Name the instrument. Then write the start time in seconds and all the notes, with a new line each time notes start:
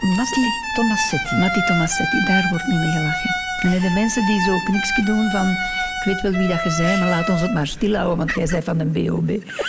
violin
0.00 A#5
0.63 A5
1.10 G5
1.25 F5
1.89 G5
2.53 F#5
3.80 A5
4.73 G5
5.02 F#5
6.33 E5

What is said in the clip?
Matti Tomassetti. Matti Tomassetti, daar wordt niet mee gelachen. En de mensen die zo niks doen van... Ik weet wel wie dat je zei, maar laat ons het maar stilhouden, want jij zei van de BOB.